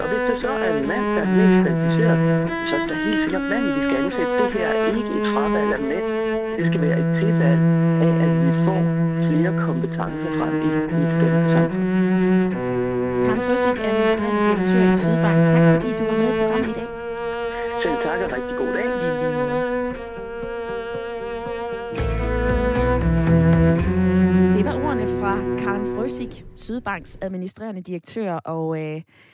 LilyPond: \new Staff \with { instrumentName = "cello" } { \time 4/4 \tempo 4 = 73 b8 a8 gis8 fis8 e4 e'8 dis'8 | cis'4 b8 a8 gis4 a4 | e1~ | e16 dis4 e4 fis4 b,8.~ |
b,16 b8 a8 gis8 fis8 e4 a8.~ | a16 ais2 b4.~ b16~ | b16 ais2~ ais8. b4 | e4 fis4 b,2 | }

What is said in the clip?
Og hvis det så er en mand, der er den mest kvalificeret, så er der helt sikkert manden, vi skal ansætte. Det her er ikke et fravalg af mænd. Det skal være et tilvalg af, at vi får flere kompetencer frem i, i det danske samfund. Mm. Karen Frøsik, administrerende direktør i Sydbank. Tak fordi du var med i programmet i dag. Selv tak og rigtig god dag. I lige måde. Det var ordene fra Karen Frøsik, Sydbanks administrerende direktør, og øh,